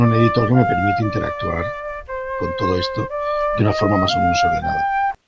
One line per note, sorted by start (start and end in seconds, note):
0.00 0.51 D5
0.53 1.01 F5
1.01 2.03 D5
2.07 3.09 C5
3.09 3.61 D5
3.62 4.08 D#5
4.08 4.59 F5
4.61 5.13 G5